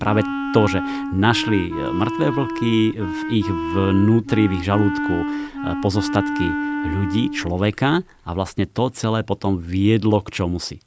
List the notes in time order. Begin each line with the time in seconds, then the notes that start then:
0.00 C#4
1.25 D#4
1.67 E4
2.95 D#4
3.37 E4
4.23 C#4
4.65 D4
5.50 C#4
5.90 D4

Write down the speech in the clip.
Práve to, že našli e, mŕtvé vlky, v ich vnútri, v ich žalúdku e, pozostatky ľudí, človeka a vlastne to celé potom viedlo k čomu si.